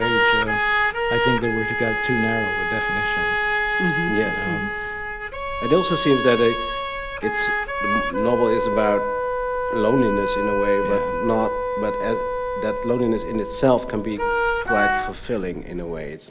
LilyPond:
\new Staff \with { instrumentName = "oboe" } { \time 4/4 \tempo 4 = 127 ais'4 gis'4 ais'4 gis'4~ | gis'1~ | gis'2.~ gis'16 cis''8.~ | cis''2.~ cis''16 gis'8.~ |
gis'16 cis''4 b'2~ b'8.~ | b'1~ | b'1~ | b'2 ais'4 fis'4 | }